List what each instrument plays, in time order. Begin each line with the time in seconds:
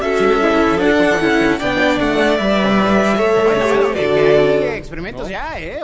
0.00 cello C#4, viola F#4, violin A4 E5
0.40 viola E4
0.78 cello D4, viola D4, violin F#5
1.19 cello C#4, viola E4
1.58 cello B3, viola D4, violin D5 G5
1.99 cello A3, violin F#5
2.37 cello G3, viola B4, violin E5
3.16 cello A3, viola A4, violin C#5
3.60 viola G4
3.94 cello D3, viola F#4, violin A4 D5